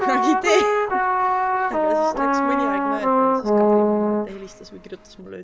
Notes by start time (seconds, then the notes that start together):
0.00 F#4
0.45 G#4
0.90 F#4
1.72 D#4
2.16 C#4
3.01 C4
3.43 G#3